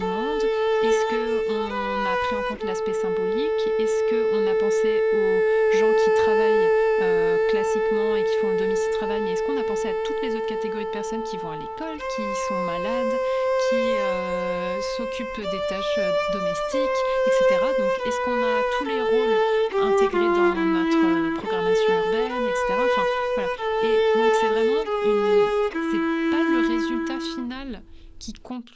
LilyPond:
\new Staff \with { instrumentName = "violin" } { \time 4/4 \tempo 4 = 70 a'2 b'4 a'4~ | a'1~ | a'1~ | a'2 c''2~ |
c''2 d''4. c''8~ | c''4 b'4 a'4 g'8 f'8 | e'4 a'4 b'4. a'8~ | a'4 gis'4 e'2 | }